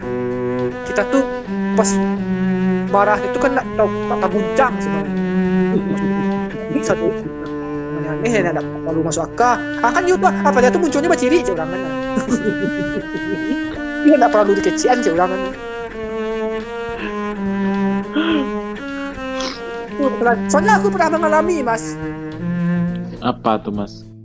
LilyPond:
\new Staff \with { instrumentName = "cello" } { \time 4/4 \tempo 4 = 83 b,4 b4 g4 fis4 | b4 gis4 a8 g8 fis4 | g4 a4 d2~ | d4 d'4 g4 b4 |
c'4 d'4 dis'4 d'4 | dis'8 d'8 c'8 ais8 a4 ais8 gis8 | g4 gis4 cis'8 c'8 ais8 gis8 | g4 gis4 dis4 f4 | }